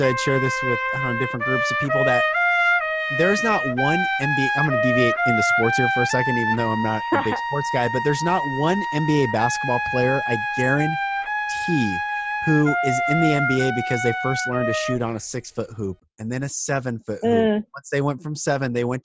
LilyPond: \new Staff \with { instrumentName = "trumpet" } { \time 4/4 \tempo 4 = 128 c''2. d''4 | dis''4 f''4 dis''2 | g''4 gis''4 dis''4 f''4 | g''4 a''4 ais''2~ |
ais''1 | gis''2. g''4 | gis''2. f''4~ | f''4 fis''2 dis''4 | }